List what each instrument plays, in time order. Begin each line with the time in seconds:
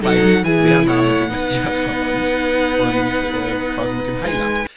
0.00 cello F#3, viola D#4, violin A4 F#5
0.43 cello E3, viola E4, violin G#4 G#5
0.86 cello A3, violin C#5 F#5
1.28 cello B3, viola D#4, violin B4
4.22 cello G#3, violin G#5